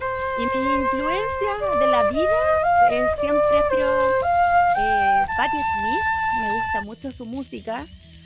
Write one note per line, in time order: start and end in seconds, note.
0.00 1.56 C5
1.60 2.12 D5
2.13 2.63 D#5
2.63 2.89 F5
2.89 3.15 D#5
3.17 3.69 D5
3.69 4.22 C5
4.22 4.73 F5
4.73 5.26 G5
5.27 6.83 A5